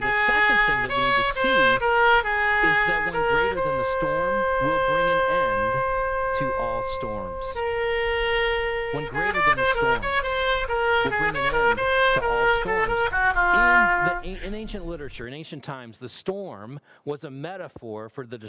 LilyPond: \new Staff \with { instrumentName = "oboe" } { \time 4/4 \tempo 4 = 135 gis'2 cis''4 c''4 | ais'4 gis'2 ais'4 | c''1~ | c''1~ |
c''4 ais'2.~ | ais'8 gis'8 d''8 c''8 ais'8 cis''8 c''4 | ais'4 gis'8 cis''8 ais'8 c''4 ais'8~ | ais'8 a'8 ais'8 fis'8 f'2 | }